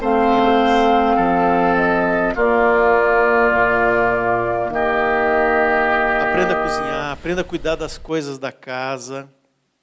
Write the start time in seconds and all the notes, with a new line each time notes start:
0.00 A3 C4 C5 F5
1.16 F3 A4
1.76 D#5
2.34 A#3 F4 D5
3.51 A#2
4.68 D#3 G4 D#5